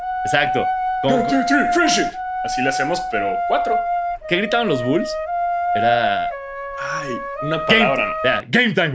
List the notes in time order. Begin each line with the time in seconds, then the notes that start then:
0.00 F#5
1.05 F5
2.11 F#5
3.11 F5
4.21 D#5
5.25 F5
6.31 C#5
7.36 D#5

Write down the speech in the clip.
Exacto. Como- two, three, friendship. Así le hacemos, pero cuatro. ¿Qué gritaban los Bulls? Era. Ay, una Game, palabra. yeah, game time.